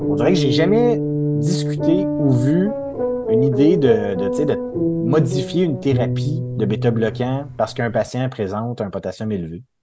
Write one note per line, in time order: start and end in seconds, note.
0.00 1.76 D3
1.79 2.64 D4
2.64 2.94 C#4
2.97 3.25 B3
3.25 3.52 A3
3.52 3.82 G#3
3.84 4.14 A#3
4.14 4.72 B3
4.74 5.29 E3
5.29 5.88 F#3
5.91 7.08 B2